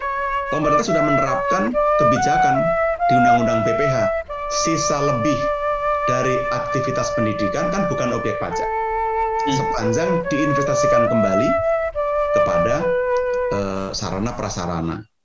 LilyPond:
\new Staff \with { instrumentName = "flute" } { \time 4/4 \tempo 4 = 141 cis''4. d''8 e''4 cis''4 | d''4 fis''4 e''4 f''4 | e''2 d''2~ | d''1~ |
d''1 | a'2. b'4 | cis''4 d''4 e''2 | d''2 b'2 | }